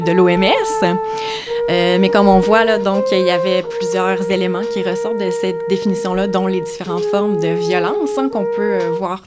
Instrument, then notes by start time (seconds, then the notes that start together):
horn
0.00 A4
1.47 A#4
2.91 C5
3.64 A#4
6.85 G#4
8.30 A#4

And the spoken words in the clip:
de l'OMS. mais comme on voit, là, donc, il y avait plusieurs éléments qui ressortent de cette définition-là, dont les différentes formes de violence hein, qu'on peut voir